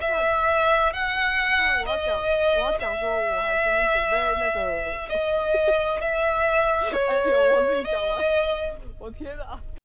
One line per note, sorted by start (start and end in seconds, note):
0.00 0.92 E5
0.92 1.85 F#5
1.85 2.78 D#5
2.79 5.09 E5
5.09 6.01 D#5
6.01 6.92 E5
6.92 7.84 C#5
7.84 8.77 D#5